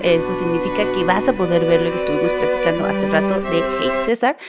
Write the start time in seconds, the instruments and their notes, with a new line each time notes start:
0.00 cello B2, viola D4, violin F#4 B4
1.34 cello B3, viola F#4, violin B4
1.40 violin D5
1.89 cello C4
2.06 cello B3
2.76 cello G3, viola G4
3.41 cello C4, violin C5 E5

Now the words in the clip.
Eso significa que vas a poder ver lo que estuvimos platicando hace rato de Hail César.